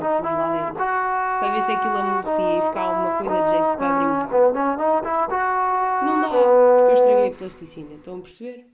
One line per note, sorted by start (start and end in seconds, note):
0.00 0.23 D#4
0.23 0.73 E4
0.78 2.25 F#4
2.25 2.74 D#4
2.74 3.25 E4
3.28 3.77 D#4
3.77 4.28 C#4
4.31 4.53 B3
4.53 4.78 C#4
4.78 5.03 D#4
5.04 5.29 E4
5.30 6.30 F#4
6.30 7.31 B3